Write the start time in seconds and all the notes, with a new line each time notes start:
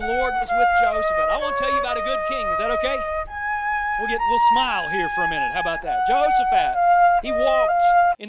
0.00 F#5
0.47 F5
0.91 D#5
1.40 C#5
1.86 D#5
3.27 G#5
4.18 A#5
4.66 G#5
5.84 F#5
6.74 F5
7.24 D#5
7.67 F5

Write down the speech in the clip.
Lord was with Jehoshaphat. I want to tell you about a good king. Is that okay? We'll, get, we'll smile here for a minute. How about that? Jehoshaphat, he walked in